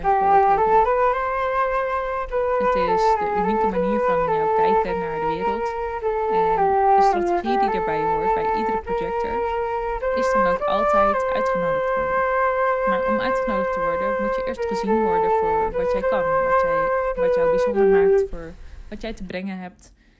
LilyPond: \new Staff \with { instrumentName = "flute" } { \time 4/4 \tempo 4 = 105 g'4 a'8 b'8 c''2 | b'4 a'8 gis'8 a'8 b'4 a'8~ | a'8 ais'2 a'4 g'8~ | g'8 f'8 g'8 a'2 ais'8~ |
ais'4. c''4 d''4 c''8~ | c''1~ | c''4. ais'8 a'4. b'8 | c''2 b'4 g'4 | }